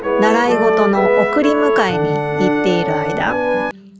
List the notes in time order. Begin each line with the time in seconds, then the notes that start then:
0.00 G#3 B3 E4 C#5
0.44 F#3 A3 A4 D5
0.94 G#3 B3 B4 E5
1.40 A3 E4 A4 C#5
1.87 D3 D4 F#5
2.34 D4
2.81 C#4
3.28 B3 B4 G#5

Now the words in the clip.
習い事の送り迎えに行っている間、